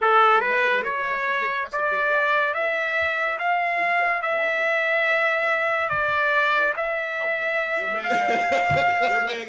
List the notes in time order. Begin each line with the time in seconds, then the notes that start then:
0.01 A4
0.40 B4
0.84 C#5
1.72 D5
2.54 E5
3.38 F5
4.21 E5
5.89 D5
6.76 E5
8.03 F5